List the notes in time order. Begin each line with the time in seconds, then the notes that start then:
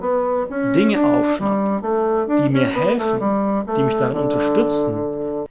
0.00 B3
0.50 C#4
0.93 D4
1.39 G3
1.81 A3
2.27 D4
2.52 C#4
2.72 B3
2.98 A3
3.19 G3
3.66 A3
4.12 D3